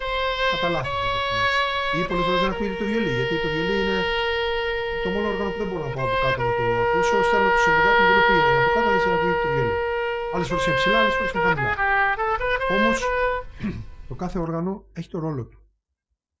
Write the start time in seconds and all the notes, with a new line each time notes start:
0.00 C5
0.83 C#5
2.09 C5
2.50 A#4
5.97 C5
6.38 A#4
10.49 C5
11.34 A#4
11.56 G#4
11.76 G4
12.17 A4
12.39 B4
12.59 C5
13.00 B4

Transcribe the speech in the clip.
κατά λάθος, να το πούμε έτσι. Ή πολλές φορές δεν ακούγεται το βιολί, γιατί το βιολί είναι το μόνο όργανο που δεν μπορώ να πάω από κάτω να το ακούσω. Στέλνω του συνεργάτε μου, του λέω πήγαινε από κάτω, δεν σε ακούγεται το βιολί. Άλλες φορές είναι ψηλά, άλλες φορές είναι χαμηλά. Όμως το κάθε όργανο έχει το ρόλο του.